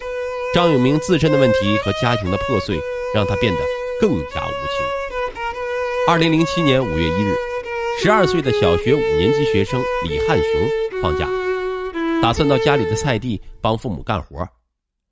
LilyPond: \new Staff \with { instrumentName = "violin" } { \time 4/4 \tempo 4 = 146 b'2. c''4 | cis''8 dis''4 cis''4 b'4.~ | b'2~ b'8 cis''4.~ | cis''8 b'8 ais'8 b'2 cis''8~ |
cis''8 b'2 ais'4 fis'8~ | fis'8 gis'4 a'2 b'8~ | b'8 a'2 fis'4.~ | fis'4 e'4 a'2 | }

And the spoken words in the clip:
张永明自身的问题和家庭的破碎，让他变得更加无情。二零零七年五月一日，十二岁的小学五年级学生李汉雄放假了，打算到家里的菜地帮父母干活。